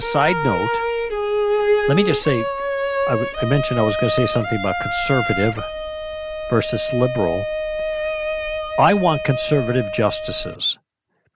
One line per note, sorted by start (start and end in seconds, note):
0.00 1.10 A#4
1.10 2.21 G#4
2.23 3.33 C#5
3.33 4.43 D#5
4.43 5.54 F5
5.56 10.56 D#5